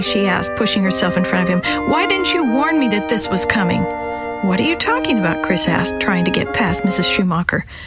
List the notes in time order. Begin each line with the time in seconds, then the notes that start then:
0.00 B3 G4 D5
0.83 C4 C5 D#5
1.62 D4 F4 A#4 F5
2.41 D#4 G5
3.21 A#3 D4 F5
4.83 D#4 G5
5.64 C4 G#4 G#5
6.43 C#4 F5
6.85 C4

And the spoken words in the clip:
she asked, pushing herself in front of him. Why didn't you warn me that this was coming? What are you talking about? Chris asked, trying to get past Mrs. Schumacher.